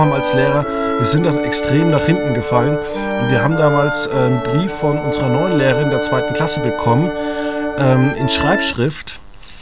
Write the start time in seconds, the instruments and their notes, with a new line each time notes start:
0.00 bassoon B3, horn D4 B4, oboe G5
0.58 bassoon C#4, horn E4 A4, oboe E5
1.15 horn D4, bassoon D4, oboe F#5
2.37 bassoon D3
2.91 bassoon G3, horn A#4, oboe G5
3.50 bassoon D3, horn A4, oboe F5
4.09 bassoon A3, horn C#4, oboe E5
4.66 bassoon D3, horn D4, oboe F#5
7.00 bassoon D4
7.89 oboe G5
8.13 bassoon C#4, horn E4, oboe A5